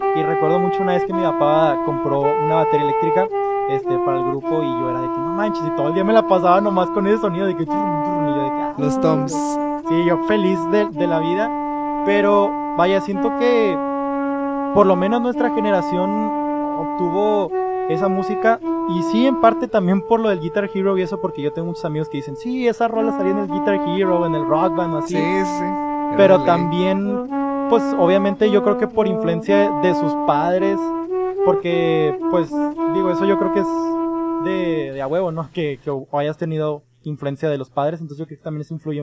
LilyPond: \new Staff \with { instrumentName = "saxophone" } { \time 4/4 \tempo 4 = 55 g'4 e'4 a'4 g'8 f'8 | e'2. d'4 | c'8 d'8 e'4 d'2 | cis'2 d'2 |
fis'4 e'4 a'2~ | a'4 cis'8 d'8 e'4 d'4~ | d'8. b16 cis'4 b8 a8 d'4 | e'8 fis'16 g'16 fis'8 e'16 d'16 e'2 | }